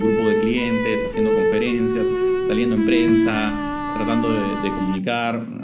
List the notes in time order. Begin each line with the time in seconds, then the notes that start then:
0.00 A4
0.56 B4
1.13 A4
1.65 F#4
2.77 E4
3.32 D4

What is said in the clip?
grupo de clientes, haciendo conferencias, saliendo en prensa, tratando de, de comunicar.